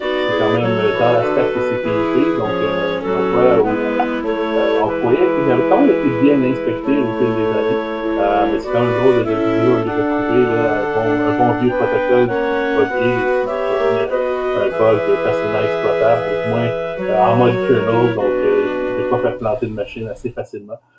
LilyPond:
<<
  \new Staff \with { instrumentName = "clarinet" } { \time 4/4 \tempo 4 = 99 d''4 cis''4 b'2 | cis''4 a'4 b'4 cis''4 | b'2.~ b'16 cis''8.~ | cis''2~ cis''16 d''4 e''8.~ |
e''16 fis''2. g''8.~ | g''16 fis''2 e''4 dis''8.~ | dis''16 e''2.~ e''8. | cis''2 b'2 | }
  \new Staff \with { instrumentName = "clarinet" } { \time 4/4 fis'8 gis'8 a'2 gis'4~ | gis'4 fis'4 e'2~ | e'1~ | e'2~ e'16 b'4 a'8.~ |
a'2.~ a'16 b'8.~ | b'16 cis''4 b'4 cis''4 b'8.~ | b'1~ | b'4 ais'4 fis'2 | }
  \new Staff \with { instrumentName = "viola" } { \time 4/4 dis'8 e'8 fis'2 e'4 | cis'2 b4 a4 | gis2.~ gis16 a8.~ | a4~ a16 e4 fis'4 e'8.~ |
e'16 d'2.~ d'8.~ | d'16 cis'4 fis'4 g'4 fis'8.~ | fis'16 gis'2.~ gis'8. | fis'4. e'8 d'2 | }
  \new Staff \with { instrumentName = "bassoon" } { \time 4/4 b4 fis8 e8 d8 b,8 e4 | f4 fis4 gis4 a4 | e2.~ e16 a8.~ | a2~ a16 b4 cis'8.~ |
cis'16 d'4 d4 d'4 b8.~ | b16 ais4 b4. ais8 b8.~ | b16 e2.~ e8. | fis2 b,2 | }
>>